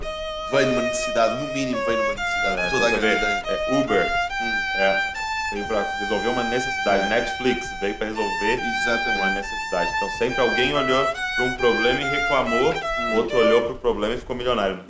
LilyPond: \new Staff \with { instrumentName = "violin" } { \time 4/4 \tempo 4 = 140 dis''1 | cis''4 f''4 gis''4 f''4 | dis''4 f''4 g''2 | a''4 g''2.~ |
g''2. a''4 | g''2 a''2 | g''4 e''4 fis''4 g''4 | f''4 e''8 f''16 g''16 e''4 d''4 | }